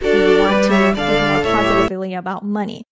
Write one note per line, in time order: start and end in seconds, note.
0.01 0.49 D4
0.01 0.46 F#4
0.01 0.47 A4
0.01 0.70 D5
0.46 0.96 G3
0.46 0.94 G4
0.46 0.69 B4
0.69 0.93 C#5
0.69 0.94 E5
0.94 1.44 D3
0.94 1.63 A4
0.94 1.42 D5
0.94 1.44 F5
1.43 1.88 A2
1.43 1.88 C#5
1.43 1.88 E5
1.63 1.87 G4